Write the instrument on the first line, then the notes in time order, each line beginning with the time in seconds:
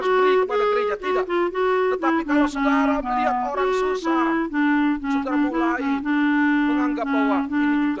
clarinet
0.00 F#4
0.47 G#4
1.00 F#4
1.26 F4
1.51 F#4
1.98 E4
2.25 D4
2.51 C#4
3.00 B3
3.53 F#4
4.00 E4
4.49 D4
4.99 C#4
5.27 D4
5.50 E4
5.76 C#4
6.02 D4
7.01 C#4
7.47 D4